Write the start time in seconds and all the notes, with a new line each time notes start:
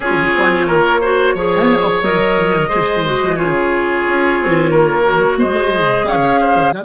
0.00 C#4 F4 G#4 C#5
0.34 C4
0.66 A#3 A#4
1.01 F#4 C5
1.34 F3 G#4 C#5
2.01 F#3 A#4 D#5
2.68 G#3 G#4 C5
3.05 F#4
3.36 C#3 F4 G#4 C#5
4.07 C#4
4.40 C4
4.70 A#3 A#4
5.03 F#4
5.38 G#3 C5 D#5
5.72 G#4
6.06 C#4 C#5 F5
6.40 C5